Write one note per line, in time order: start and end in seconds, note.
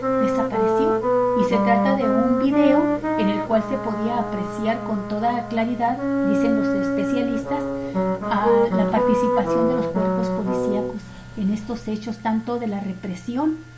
0.00 0.50 C4
0.52 1.00 A3
1.00 1.49 B3
1.49 1.99 G3
1.99 2.48 C4
2.50 2.99 D4
3.02 3.48 D#4
3.48 5.95 G#3
5.95 7.43 C#4
7.43 7.92 C#3
7.93 8.18 F#3
8.20 8.42 G#3
8.42 8.67 A#3
8.70 8.93 F#3
8.93 9.43 B3
9.43 9.92 E3
9.93 10.42 F#3
10.42 10.92 B2